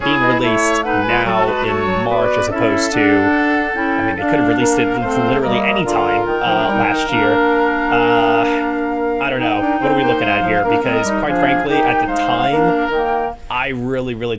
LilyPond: <<
  \new Staff \with { instrumentName = "flute" } { \time 4/4 \tempo 4 = 144 cis''8 dis''8 e''4 fis''8 gis''8 a''4~ | a''4 d''4 e''4 fis''4~ | fis''4 g''4 f''2~ | f''4 dis''4 f''4 g''4~ |
g''4 f''2.~ | f''2~ f''8 g''4.~ | g''8 f''4. dis''4 f''4 | g''4 f''2 g''4 | }
  \new Staff \with { instrumentName = "oboe" } { \time 4/4 gis'4 cis''4 b'4 a'8 b'8 | cis''4 b'4 a'2~ | a'2. ais'4 | c''4 ais'2.~ |
ais'1~ | ais'2.~ ais'8 c''8~ | c''4. ais'4. gis'4 | g'4 c''4 ais'2 | }
  \new Staff \with { instrumentName = "clarinet" } { \time 4/4 e'2 dis'8 f'8 fis'4~ | fis'2 e'4 d'4~ | d'4 e'4 d'2 | c'4 ais4 f'4. dis'16 d'16 |
dis'4 d'2.~ | d'2~ d'8 dis'4.~ | dis'4. d'8 c'8 dis'8 d'4 | dis'2 d'4 ais4 | }
  \new Staff \with { instrumentName = "bassoon" } { \time 4/4 cis'8 b8 a4. gis8 fis8 gis8 | a8 fis8 b4 cis'4 d'4~ | d'4 cis'4 d'4 ais4 | a4 g4 d4 dis8 f8 |
g8 dis8 ais2.~ | ais2~ ais8 dis'8 d'8 c'8 | ais8 gis8 f8 ais8 gis8 g8 f4 | dis4 gis4 ais4 dis4 | }
>>